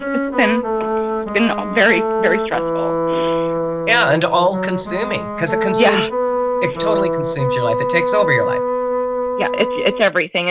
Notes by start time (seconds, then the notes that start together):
0.00 C#4
0.31 B3
0.62 A3
1.25 G#3
1.86 A3
2.50 E3
4.51 F#3
4.84 G#3
5.45 A3
6.09 B3
6.74 E3
7.36 B3